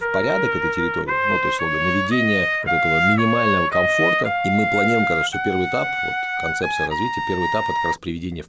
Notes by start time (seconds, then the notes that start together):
0.00 A#4
1.06 C5
1.59 C#5
2.10 D#5
2.66 F5
3.17 C#5
3.71 D#5
4.24 F5
5.32 F#5
6.62 G#5
6.90 A#5